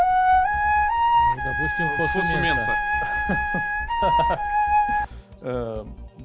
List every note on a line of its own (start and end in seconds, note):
0.00 0.44 F#5
0.44 0.88 G#5
0.88 1.34 A#5
1.37 3.88 G#5
3.88 4.33 A#5
4.36 5.04 G#5